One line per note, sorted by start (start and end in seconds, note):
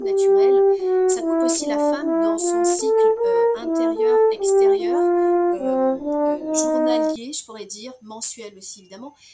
0.00 0.78 G4
0.78 1.17 F#4
1.17 1.57 E4
1.60 1.98 D4
1.98 2.38 E4
2.38 2.78 F4
2.79 3.16 A4
3.16 3.56 A#4
3.61 3.95 E4
3.95 4.35 A4
4.38 4.78 G4
4.78 5.58 F4
5.58 5.98 C4
5.99 6.38 D4
6.38 7.16 D#4